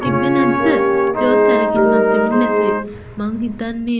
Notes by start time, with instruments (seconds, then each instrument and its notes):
0.00 tuba C#3, trombone C#4, horn F4, trumpet C#5
0.59 tuba A#3, horn G4
1.13 tuba G#3, trombone D#4, horn G#4, trumpet C5
1.74 tuba G3, horn A#4, trumpet A#4
2.30 tuba G#3, horn G#4, trumpet C5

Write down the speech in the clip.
තිබ්බේ නැද්ද? ජෝර්ජ් සැලකිලිමත් වෙමින් ඇසුවේ. මං හිතන්නේ